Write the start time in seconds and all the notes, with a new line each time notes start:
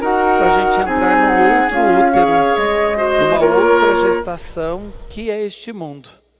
0.00 D#4 F#4 A#4 F#5
0.84 C4 D#4 G#4 G#5
1.27 F#5
1.69 C#4 F4 F5
2.12 G#4 C#5
2.56 G#3 D#5
2.95 F#4 C5
3.37 A#3 F4 A#4 C#5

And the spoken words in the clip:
para a gente entrar num outro útero, numa outra gestação que é este mundo,